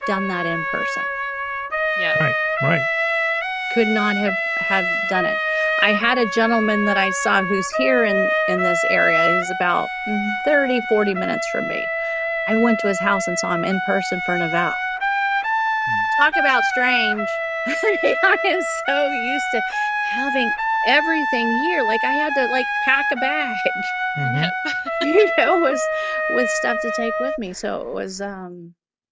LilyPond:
\new Staff \with { instrumentName = "trumpet" } { \time 4/4 \tempo 4 = 70 cis''2 dis''4 e''4 | fis''4 e''4 dis''4 cis''4~ | cis''4 dis''4 e''4 fis''4~ | fis''4 e''2. |
fis''4. g''8 a''4 g''8 fis''8 | e''2 fis''4 gis''4 | a''2 gis''4 fis''4~ | fis''4 e''4 dis''2 | }